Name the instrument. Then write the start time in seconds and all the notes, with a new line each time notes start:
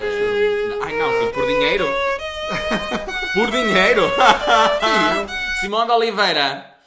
violin
0.00 G#4
0.88 A#4
1.33 B4
1.77 C#5
2.18 D#5
3.08 F#5
3.50 E5
3.94 C#5
4.40 D5
4.80 E5
5.28 F#5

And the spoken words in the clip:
não- ai não, filho, por dinheiro? por dinheiro? E eu? Simão de Oliveira.